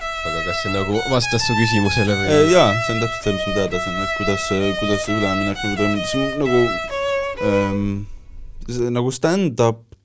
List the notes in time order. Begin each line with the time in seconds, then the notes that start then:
0.00 E5
0.93 F#5
1.21 G#5
1.39 A5
1.84 G#5
2.07 F#5
2.30 E5
3.23 D#5
3.71 E5
4.60 D#5
5.07 E5
5.55 F#5
5.76 E5
5.95 D#5
6.45 E5
6.89 C#5
7.37 B4